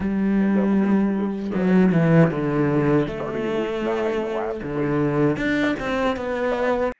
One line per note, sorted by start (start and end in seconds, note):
0.00 1.52 G3
1.54 1.92 F#3
1.92 2.30 E3
2.30 3.07 D3
3.07 4.60 A3
4.63 5.36 D3
5.36 5.75 D4
5.79 6.16 C4
6.16 6.92 B3